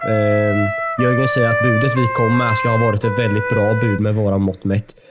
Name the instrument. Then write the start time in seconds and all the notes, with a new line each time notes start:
trumpet
0.00 E5
0.97 D5
1.95 C5
3.02 B4